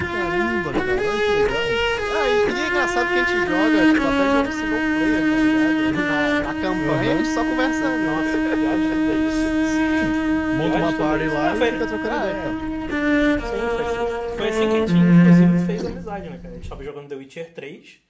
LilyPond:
\new Staff \with { instrumentName = "cello" } { \time 4/4 \tempo 4 = 121 f'4. fis'8 gis'4 ais'4 | gis'4 f'2 dis'4 | cis'4 dis'2. | d'4 dis'2.~ |
dis'1~ | dis'1~ | dis'2 d'4 ais4~ | ais4 a4 f2 | }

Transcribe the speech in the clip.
do caramba, cara. Olha que legal. Ah, e, e é engraçado que a gente joga, tipo, até jogo single player, tá ligado? Na, na campanha Aham. a gente só conversando. Nossa, o pior de tudo é isso. Sim. Monta Pior uma tudo party isso. lá Ah, e foi- fica trocando Ah, ideia. então. Sim, foi, assim- foi assim que a gente, inclusive, fez amizade, né, cara? A gente tava jogando The Witcher 3.